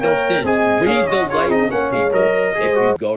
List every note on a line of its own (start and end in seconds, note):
0.00 0.42 A#3
0.00 0.45 A#4
0.00 0.42 C#5
0.00 0.43 G5
0.42 0.84 C4
0.42 1.08 G#4
0.42 0.86 D#5
0.42 0.85 G#5
0.85 1.48 C#4
0.85 1.28 C#5
0.85 1.06 F5
1.06 1.30 F#4
1.06 1.27 D#5
1.28 1.49 F4
1.28 1.70 G#4
1.28 1.50 C#5
1.48 1.69 C4
1.48 1.68 D#4
1.48 1.70 D#5
1.68 1.92 A#3
1.68 2.10 C#4
1.68 2.53 C#5
1.68 1.91 F#5
1.92 2.11 G#3
1.92 2.13 F5
2.11 2.53 F#3
2.11 2.54 A#4
2.11 2.96 D#5
2.54 2.96 G#3
2.54 2.75 G#4
2.54 2.96 C5
2.75 2.96 F#4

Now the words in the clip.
no sense. Read the labels, people. If you go